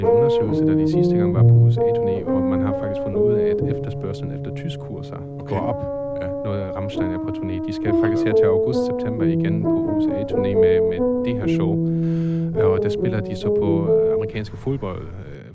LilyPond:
\new Staff \with { instrumentName = "tuba" } { \time 4/4 \tempo 4 = 134 ais4 dis4 f4 ais,4 | ais4 c'4 cis'4 gis4 | cis1~ | cis8 cis'2. dis'8~ |
dis'4. e'4 a4 b8~ | b8 e4 e'8 dis'8 cis'8 b8 a8~ | a8 b4 e2~ e8 | a8 gis8 fis4 gis8 e8 a4 | }